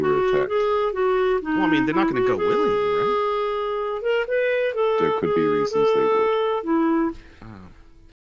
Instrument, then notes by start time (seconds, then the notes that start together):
clarinet
0.00 F#4
0.46 G#4
0.92 F#4
1.41 D#4
1.89 E4
2.12 F#4
2.36 G#4
4.01 A#4
4.27 B4
4.74 A4
5.21 G#4
5.70 A4
6.63 E4